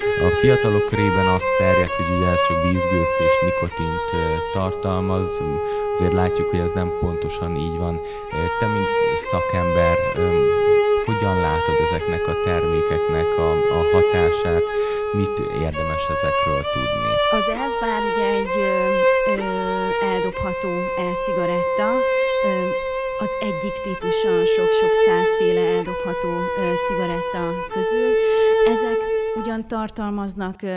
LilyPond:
\new Staff \with { instrumentName = "violin" } { \time 4/4 \tempo 4 = 65 gis'4 ais'8 c''8 cis''4 c''4 | ais'4 gis'2.~ | gis'4 ais'4 c''4 gis'4 | ais'4 gis'2.~ |
gis'4 cis''4 d''4 ais'4 | c''4 ais'4 c''2~ | c''2 a'2 | b'2 a'2 | }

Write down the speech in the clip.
A fiatalok körében azt terjedt, hogy ugye ez csak vízgőzt és nikotint tartalmaz. Azért látjuk, hogy ez nem pontosan így van. Te, mint szakember, hogyan látod ezeknek a termékeknek a, a hatását, mit érdemes ezekről tudni? Az elfbár ugye egy ö, ö, eldobható e-cigaretta, ö, az egyik típusa sok-sok százféle eldobható cigaretta közül. Ezek ugyan tartalmaznak